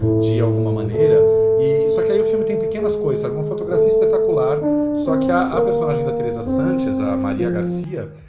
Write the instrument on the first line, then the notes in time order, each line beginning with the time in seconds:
tuba
0.00 A2
0.92 A3
2.76 G#3
3.71 A3
4.61 D4
5.05 C4
5.53 A#3
6.46 C4
7.38 F3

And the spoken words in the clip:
de alguma maneira. E Só que aí o filme tem pequenas coisas, sabe? Uma fotografia espetacular, só que a, a personagem da Teresa Sanchez, a Maria Garcia,